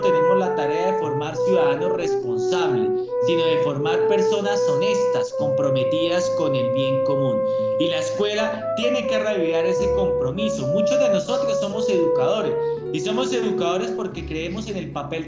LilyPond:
\new Staff \with { instrumentName = "horn" } { \time 4/4 \tempo 4 = 136 b'4 a'2 b'4 | a'8 g'8 fis'2 b'4~ | b'8 a'4. b'2 | c''1~ |
c''2. d''8 e''8 | d''8 c''8 b'2~ b'8 cis''8 | d''4. cis''4 b'4. | ais'4 fis'2. | }